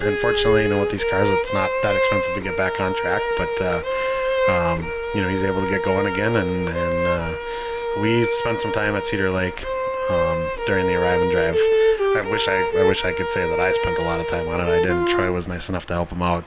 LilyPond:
\new Staff \with { instrumentName = "violin" } { \time 4/4 \tempo 4 = 125 gis'2 ais'4 c''4~ | c''4 ais'2. | c''2 ais'2~ | ais'2 c''4 ais'4~ |
ais'1 | c''2 ais'2 | a'4 g'8 ais'4 a'8 ais'4~ | ais'2~ ais'8 a'8 f'4 | }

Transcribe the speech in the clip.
Unfortunately, you know with these cars, it's not that expensive to get back on track, but. Um, you know, he's able to get going again, and and uh, we spent some time at Cedar Lake um, during the arrive and drive. I wish I, I wish I could say that I spent a lot of time on it. I didn't. Troy was nice enough to help him out.